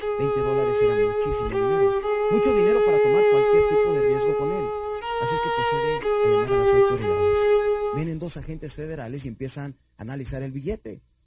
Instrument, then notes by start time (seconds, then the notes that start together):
violin
0.00 G#4
1.52 G4
2.02 G#4
5.00 A#4
6.03 G#4
6.47 G4
7.02 G#4